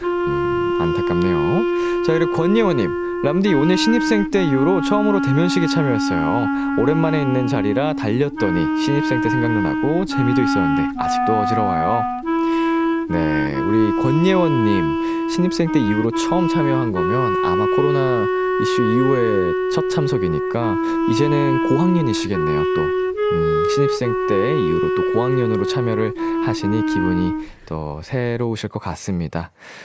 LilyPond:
\new Staff \with { instrumentName = "clarinet" } { \time 4/4 \tempo 4 = 70 f'1 | dis'4 cis'2.~ | cis'4.~ cis'16 dis'2 cis'16~ | cis'8. b4. e'4 dis'8 e'16~ |
e'2~ e'16 dis'8 e'4 fis'16~ | fis'1 | e'2 fis'4 gis'4 | fis'2~ fis'8 e'8 dis'4 | }